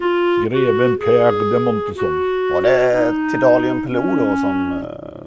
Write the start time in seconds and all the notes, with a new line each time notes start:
0.00 F4
0.51 F#4
0.97 G#4
1.95 F#4
2.91 D#4
3.88 C#4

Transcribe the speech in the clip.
greven Pierre de Montesson. Var det Tidalium Pelou då som eh,